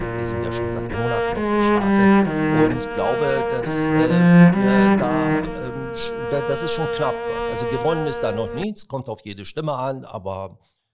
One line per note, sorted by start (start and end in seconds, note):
0.00 0.90 A#2
0.92 1.36 A#3
1.36 1.81 G#3
1.81 2.25 G3
2.25 2.71 D#3
2.72 3.63 A#3
3.65 4.09 D#3
4.09 4.53 F3
4.53 4.98 G3
5.00 5.43 D#3
5.43 8.62 A#3